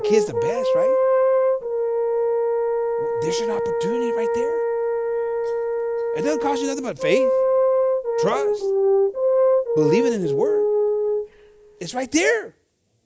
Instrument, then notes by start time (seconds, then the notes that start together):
horn
0.00 G#4
0.32 A#4
0.54 C5
1.61 A#4
6.98 C5
8.04 A#4
8.31 G#4
8.59 G4
9.14 C5
9.65 A#4
10.20 G#4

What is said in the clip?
kids the best, right? There's an opportunity right there. It doesn't cost you nothing but faith, trust, believing in His Word. It's right there,